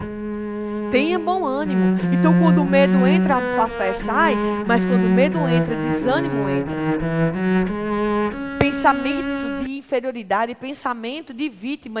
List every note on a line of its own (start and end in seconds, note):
0.00 1.65 G#3
1.65 1.98 F#3
2.02 2.65 F3
2.65 3.32 F#3
3.33 3.66 B3
3.66 4.00 A#3
4.02 4.65 G#3
4.65 5.32 F#3
5.34 5.68 E3
5.68 6.01 D#3
6.01 6.66 C#3
6.66 6.99 D#3
7.00 7.33 E3
7.33 7.67 F#3
7.68 8.32 G#3
8.32 9.65 C#4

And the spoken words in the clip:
Tenha bom ânimo. Então, quando o medo entra, a fé sai, mas quando o medo entra, desânimo entra. Pensamento de inferioridade, pensamento de vítima.